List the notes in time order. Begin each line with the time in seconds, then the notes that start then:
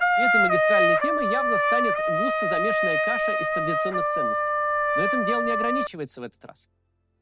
0.00 F5
0.49 D#5
1.00 D5
1.94 D#5
3.93 D5